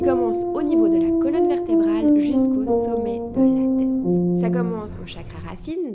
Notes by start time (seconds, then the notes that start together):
0.00 F4
0.67 E4
1.33 F4
1.66 E4
2.00 D4
2.31 C4
2.66 A#3
3.35 C4
4.03 F3